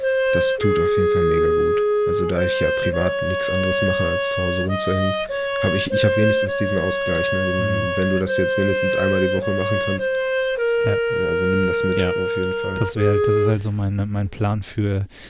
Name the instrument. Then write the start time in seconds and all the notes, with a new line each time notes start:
clarinet
0.00 C5
0.58 G#4
2.33 C5
2.92 C#5
4.68 D#5
5.28 C#5
5.89 C5
6.47 C#5
8.25 C5
9.41 C#5
9.98 C5
10.57 A#4
12.95 G#4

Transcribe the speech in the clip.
das tut auf jeden Fall mega gut. Also da ich ja privat nichts anderes mache, als zu Hause rumzuhängen, habe ich, ich habe wenigstens diesen Ausgleich. Ne? Den, mhm. Wenn du das jetzt mindestens einmal die Woche machen kannst, ja. Also nimm das mit ja. auf jeden Fall. Das wäre, das ist halt so mein, mein Plan für